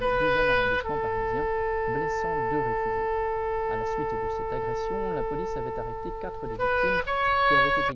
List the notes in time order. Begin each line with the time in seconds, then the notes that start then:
0.00 B4
0.83 A4
6.58 B4
7.06 C#5